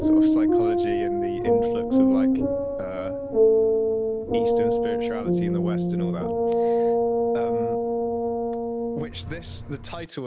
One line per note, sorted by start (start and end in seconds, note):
0.00 0.48 D#4
0.48 1.43 F4
1.44 1.90 A#3
1.90 2.38 C4
2.39 3.32 C#4
3.32 4.28 A3
4.30 5.24 A#3
5.24 6.19 F3
6.20 9.06 A#3